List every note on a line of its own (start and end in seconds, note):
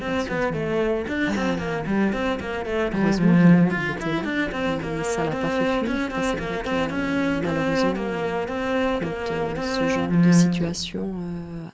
0.00 0.27 C4
0.28 0.53 B3
0.53 1.06 A3
1.07 1.34 D4
1.35 1.58 C4
1.58 1.84 A#3
1.86 2.12 G3
2.12 2.39 C4
2.40 2.65 A#3
2.65 2.92 A3
2.92 3.18 G3
3.18 3.70 F3
3.70 3.97 F4
4.00 4.24 E4
4.24 4.50 D4
4.52 4.78 C4
4.82 5.32 A#3
5.32 5.85 C4
5.86 6.10 C#4
6.10 6.37 C4
6.38 6.65 A#3
6.65 6.89 C4
6.89 7.42 C#4
7.45 7.95 C4
7.95 8.48 A#3
8.48 9.01 C4
9.03 9.56 A#3
9.56 10.09 C4
10.09 10.62 F3